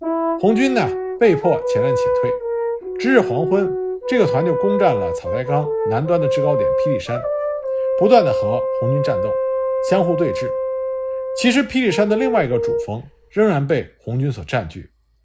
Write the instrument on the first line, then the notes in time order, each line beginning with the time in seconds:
horn
0.01 E4
0.40 F#4
1.22 G#4
1.41 A#4
1.61 B4
2.40 A#4
2.81 F#4
4.01 B4
5.23 C5
5.44 B4
5.62 A4
6.04 C5
7.06 D5
7.14 E5
7.23 D5
7.63 C5
11.87 A#4
12.07 A4
12.50 A#4